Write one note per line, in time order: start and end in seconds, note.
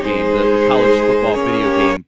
0.00 1.33 G#3
0.00 1.30 D#4
0.00 1.62 G#4
0.00 1.33 C5
1.33 1.97 A#3
1.33 1.97 C#4
1.33 1.97 C#5
1.62 1.95 G4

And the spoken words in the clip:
game, the the college football video game